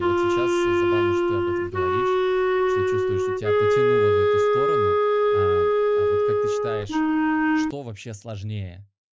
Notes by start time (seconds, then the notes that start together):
0.00 F4
1.71 F#4
3.41 G#4
6.89 D#4